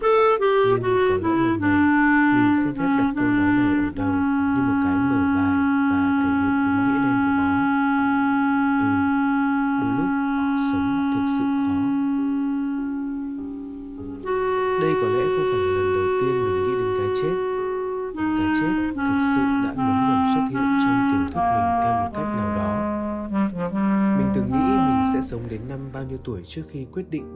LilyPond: \new Staff \with { instrumentName = "clarinet" } { \time 4/4 \tempo 4 = 76 a'8 g'8 fis'8 e'8 d'4. cis'8 | d'4 cis'2.~ | cis'1~ | cis'1~ |
cis'2 fis'2~ | fis'2. dis'4 | cis'4 c'4 cis'4 ais4 | gis4. g16 f16 g4 c'4 | }